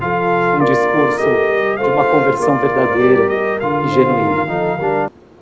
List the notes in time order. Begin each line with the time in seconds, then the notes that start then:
0.00 F3 F4 A4 F5
0.58 A#3 A#4 D5
1.18 A3 G4 D#5
1.49 G3
1.76 A3 F4 C5 F5
2.38 A#3 A#4 D5
2.99 G3 G4
3.28 D#5
3.60 D3 F4 F5
3.89 C5
4.18 D#3 A#4
4.48 F3 D#4 A4
4.76 G3 D4 A#4